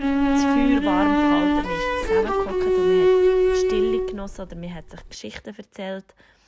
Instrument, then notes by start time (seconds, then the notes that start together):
viola
0.00 C#4
0.81 D4
1.64 B4
2.06 A4
2.27 G4
2.49 F#4